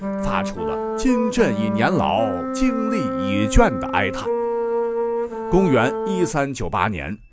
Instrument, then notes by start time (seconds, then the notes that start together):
bassoon
0.00 G3
0.56 A3
1.05 B3
1.36 G3
2.14 C4
4.23 A#3
5.29 A3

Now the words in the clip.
发出了“今朕已年老，精力已倦”的哀叹。公元一三九八年。